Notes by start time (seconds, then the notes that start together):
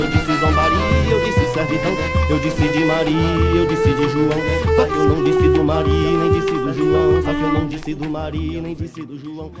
0.00 F5
0.27 E5
0.52 D5
0.78 C5
1.04 B4
1.55 C5
2.57 B4
3.13 A4
4.38 B4
4.66 A4
4.88 G4
5.16 F#4
5.72 G4
6.75 F#4
7.23 D4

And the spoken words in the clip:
Eu disse zombaria, eu disse servidão, eu disse de Maria, eu disse de João, só que eu não disse do Maria, nem disse do João, só que eu não disse do Maria, nem disse do João.